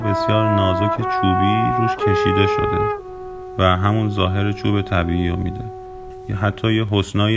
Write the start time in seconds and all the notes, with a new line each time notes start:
0.00 E4
0.99 F#4
1.99 G#4
2.97 F#4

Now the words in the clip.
بسیار نازک چوبی روش کشیده شده. و همون ظاهر چوب طبیعی رو میده. یا حتی یه حسنایی